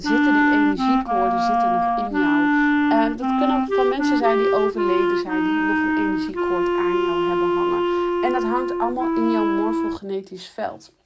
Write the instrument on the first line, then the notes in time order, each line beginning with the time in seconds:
clarinet
0.03 D4
0.76 C4
1.06 A#3
2.10 D4
3.18 C4
3.68 G4
3.95 D4
4.21 G4
4.73 F4
5.25 D#4
6.33 F4
8.95 E4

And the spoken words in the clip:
zitten die energiekoorden zitten nog in jou. Uh, dat kunnen ook van mensen zijn die overleden zijn, die nog een energiekoord aan jou hebben hangen. En dat hangt allemaal in jouw morfogenetisch veld.